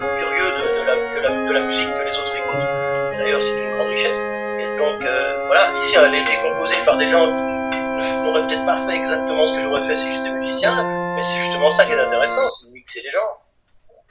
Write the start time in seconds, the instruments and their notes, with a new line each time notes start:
0.00 tuba C#4, trombone G#4, horn C#5, trumpet F5
0.60 tuba A#3, trombone A#4, trumpet F#5
1.25 tuba C4, trombone G#4, horn D#5, trumpet G#5
1.55 trumpet F#5
1.86 tuba C#4, trumpet F5
2.16 horn C#5
2.37 horn C5
2.51 tuba C#3, horn C#5
3.10 tuba G#3, horn C5, trumpet D#5
4.99 tuba C#4, horn C#5, trumpet F5
5.63 trombone F4, horn G#4
5.92 tuba C4, trumpet G5
6.24 tuba A#3, horn C#5
6.88 tuba C4, trombone E4, horn C5
10.61 tuba F3, trombone F4, trumpet A5
11.86 tuba A#3, horn D5, trumpet F5